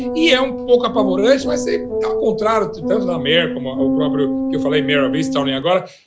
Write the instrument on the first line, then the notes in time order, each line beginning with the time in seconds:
tuba
0.00 B3
0.94 C4
1.43 B3
1.89 A3
2.81 B3
3.74 C4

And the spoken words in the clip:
E é um pouco apavorante, mas é ao contrário, tanto da Mare como o próprio que eu falei, Mare of Easttown agora,